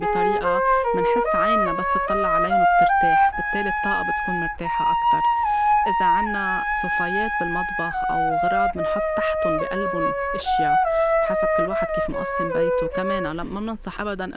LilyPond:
\new Staff \with { instrumentName = "flute" } { \time 4/4 \tempo 4 = 144 gis'4 c''4 ais'4 dis''4 | cis''4 dis''4 f''4 g''4 | gis''2. ais''4~ | ais''4 gis''4 ais''4 gis''4~ |
gis''2. fis''4 | f''4 dis''2 cis''4~ | cis''4 fis''4 e''4 dis''4 | e''8 dis''8 cis''4 b'4 cis''4 | }